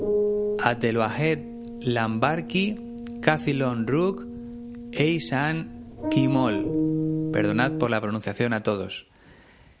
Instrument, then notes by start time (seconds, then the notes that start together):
tuba
0.00 G#3
0.61 A#3
6.02 D#4
6.65 D#3